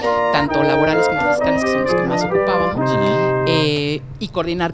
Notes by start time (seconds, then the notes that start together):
0.00 A#3 F4 D5 A#5
0.46 D#4 A#4 G5
0.91 A3 C5 F5
1.15 B3 D4 D5
1.38 C4 D#4 D#5
1.61 G4 C5
1.84 F3 G#4 D5
2.06 D4 B4 D#5
2.19 A4 F5
2.28 G3 G4 B4 D5
2.51 F4
2.75 C3 D#4 G4 C5